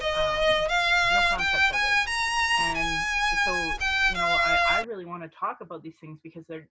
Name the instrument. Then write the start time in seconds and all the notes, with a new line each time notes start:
violin
0.00 D#5
0.68 F5
1.38 G5
1.72 G#5
2.06 A#5
2.74 G#5
3.80 G5
4.14 F5